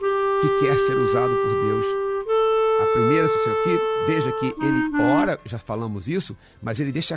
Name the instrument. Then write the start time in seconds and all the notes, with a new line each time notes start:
clarinet
0.00 G4
2.25 A4
4.56 D#4
4.89 D4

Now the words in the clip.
que quer ser usado por Deus. A primeira, se você aqui, veja que ele ora, já falamos isso, mas ele deixa